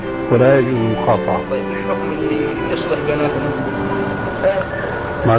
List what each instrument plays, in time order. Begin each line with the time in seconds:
0.00 cello C3, viola E4, violin G4 C5
0.72 cello F#3, viola D4, violin A4 D5
1.09 violin C5
1.45 cello G3, violin G4 B4
2.16 cello C3, viola E4, violin A4
2.55 violin B4
2.72 violin C5
2.89 cello D3, viola D4, violin F#4 A4
3.30 viola C4
3.60 cello G2, viola B3, violin D4 G4